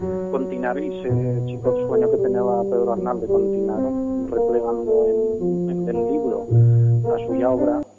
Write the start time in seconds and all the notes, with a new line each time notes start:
0.00 F#3
1.09 B2
1.64 B3
1.90 A3
2.17 G3
2.95 F#3
3.27 G3
3.75 C4
4.34 A#3
4.85 A3
5.39 F3
5.94 A#3
6.50 A#2
7.04 A#3
7.29 C4
7.57 D4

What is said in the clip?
continuar ese chico sueño que tenía Pedro Arnal de continuar replegando en, en el libro a suya obra